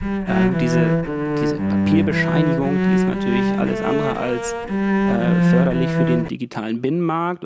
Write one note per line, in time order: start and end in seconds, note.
0.01 0.26 G3
0.26 0.52 F#3
0.52 1.04 E3
1.06 1.58 D3
1.58 2.10 G2
2.10 2.62 E3
2.63 3.12 F#3
3.12 3.64 G3
3.69 4.15 A3
4.15 4.67 A#3
4.68 5.18 G3
5.18 5.71 F3
5.72 6.24 E3